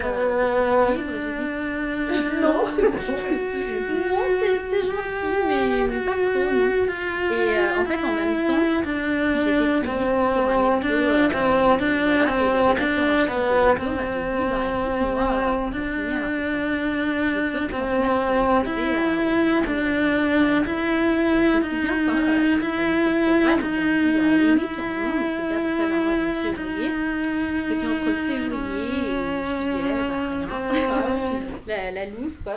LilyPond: \new Staff \with { instrumentName = "cello" } { \time 4/4 \tempo 4 = 61 b4 d'2 fis'4~ | fis'4 g'4 fis'4 f'4 | e'4 d'4 c'4 d'8 c'8 | d'8 c'8 d'8 b8 c'2 |
d'2 c'4 e'4 | d'4 e'4 dis'4 e'4 | dis'4 e'2 dis'4~ | dis'4 cis'2 c'4 | }